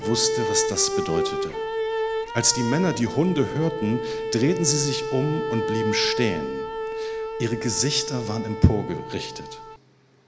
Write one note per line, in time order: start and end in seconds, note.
0.00 0.74 A4
0.74 1.49 G4
1.52 2.26 A4
2.26 3.01 A#4
3.04 9.76 A4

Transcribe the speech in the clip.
wusste, was das bedeutete. Als die Männer die Hunde hörten, drehten sie sich um und blieben stehen. Ihre Gesichter waren emporgerichtet.